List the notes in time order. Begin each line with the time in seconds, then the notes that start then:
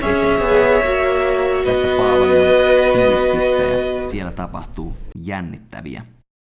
0.00 C#4 G#4 C#5 E5
0.40 B3
0.83 A#3 F#4
1.64 B3 B4 D#5